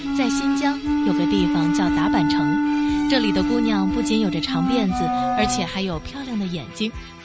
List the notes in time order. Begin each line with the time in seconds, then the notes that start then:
0.00 C#4
0.80 D4
4.45 C4
4.85 B3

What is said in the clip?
在新疆有个地方叫打板城，这里的姑娘不仅有着长辫子，而且还有漂亮的眼睛。